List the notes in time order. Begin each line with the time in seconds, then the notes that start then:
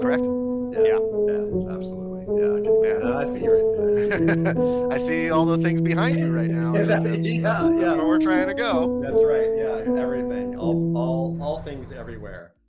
0.00 B3
0.75 A3
1.11 G#3
1.52 F#3
2.27 G#3
2.64 A3
3.02 B3
3.42 A3
3.76 G#3
4.16 E3
4.55 B3
5.30 E3
7.60 E4
7.98 D#4
8.35 C#4
8.71 B3
9.10 A3
9.85 B3
10.61 E3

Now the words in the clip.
Correct. Yeah. Yeah. Yeah. Absolutely. Yeah. I can. Yeah. I see you right there. I see, I see all the things behind you right now. yeah. That's, yeah. That's, that's where we're trying to go. That's right. Yeah. Everything. All all all things everywhere.